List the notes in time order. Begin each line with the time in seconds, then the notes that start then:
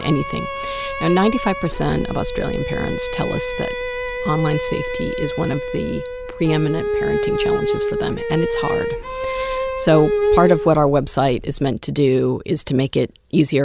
0.00 C#5
1.73 B4
6.44 G#4
8.16 A#4
9.03 C5
9.86 G#4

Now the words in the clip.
anything. Now, 95% of Australian parents tell us that online safety is one of the preeminent parenting challenges for them, and it's hard. So, part of what our website is meant to do is to make it easier